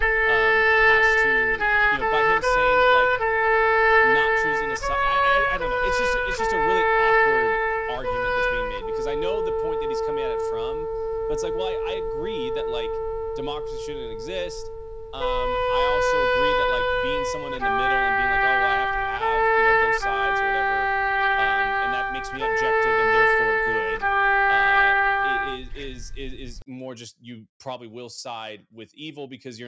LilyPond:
\new Staff \with { instrumentName = "oboe" } { \time 4/4 \tempo 4 = 75 a'2 gis'8 a'8 b'4 | a'2 cis''4 b'4 | a'2 b'4 a'4~ | a'1~ |
a'2. b'4~ | b'2 g'2 | a'4 g'2. | a'2 g'2 | }